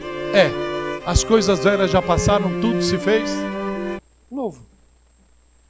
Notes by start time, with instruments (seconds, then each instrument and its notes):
0.00 cello D3, viola F4, violin C5 D5
0.51 violin B4
1.00 cello C3, viola G4, violin C5 D#5
1.99 cello F3, viola G#4, violin D5
2.51 viola F4
2.99 cello G3, viola D4, violin B4
3.52 viola G4
3.74 viola F4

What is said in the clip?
é. As coisas velhas já passaram, tudo se fez novo.